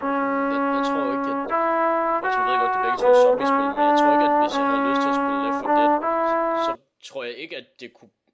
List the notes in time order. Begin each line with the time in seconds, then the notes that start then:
0.01 C#4
1.49 E4
2.23 F#4
3.00 B3
3.38 C#4
3.75 D4
4.51 C#4
5.66 D4
6.01 E4